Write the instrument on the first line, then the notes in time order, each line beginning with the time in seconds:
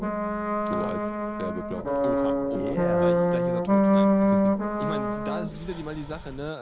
bassoon
0.00 G#3
1.84 C#3
2.75 F3
3.66 G3
4.58 G#3